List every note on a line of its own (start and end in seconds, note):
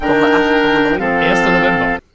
0.00 0.98 D#3
0.00 0.98 D4
0.00 0.99 A#4
0.00 0.99 G5
0.98 1.98 F3
0.98 1.98 C4
0.98 1.99 A4
0.98 1.99 F5